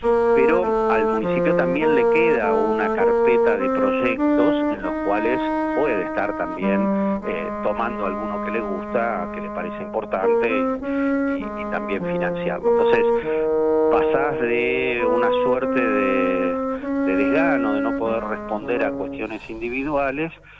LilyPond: \new Staff \with { instrumentName = "bassoon" } { \time 4/4 \tempo 4 = 100 ais4 a4 f4 ais4 | a4 ais4 c'4 d'4 | dis'2. g4 | gis1~ |
gis4 ais8 c'8 cis'4 gis4 | f4 ais4 dis2~ | dis4 b4 c'2 | cis'2 gis4 cis4 | }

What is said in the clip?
pero al municipio también le queda una carpeta de proyectos en los cuales puede estar también eh, tomando alguno que le gusta, que le parece importante y, también financiarlo. Entonces, pasás de una suerte de, de desgano, de no poder responder a cuestiones individuales,